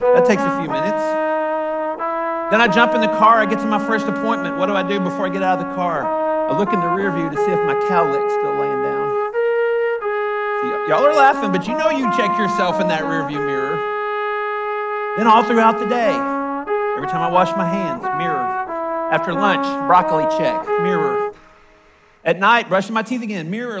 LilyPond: \new Staff \with { instrumentName = "trombone" } { \time 4/4 \tempo 4 = 90 b8 cis'8 dis'2 e'4 | dis'4 cis'2.~ | cis'4 dis'4 f'8 cis'8 gis'4~ | gis'2 ais'4 gis'4~ |
gis'4 cis'8 dis'8 f'4 dis'8 cis'8 | gis'1 | cis'4 gis'8 fis'8 e'4 fis'4 | e'4 cis'4 dis'4 gis'4 | }